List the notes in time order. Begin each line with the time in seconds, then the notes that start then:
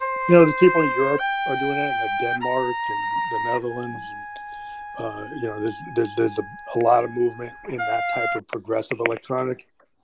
0.00 C5
1.18 G5
2.40 A#5
3.61 G#5
7.77 F5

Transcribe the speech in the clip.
you know, there's people in Europe are doing that, like Denmark and the Netherlands, and uh, you know, there's there's there's a, a lot of movement in that type of progressive electronic,